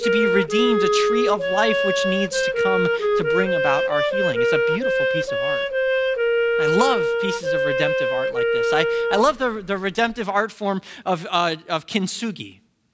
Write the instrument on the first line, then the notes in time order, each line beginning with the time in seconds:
clarinet
0.00 A#4
0.48 G#4
1.38 C#5
2.31 C5
2.54 A#4
2.99 G#4
3.23 A#4
3.45 C5
3.89 D5
4.11 C5
4.34 A#4
4.80 C5
5.27 C#5
5.71 C5
6.16 A#4
7.42 C5
8.33 A#4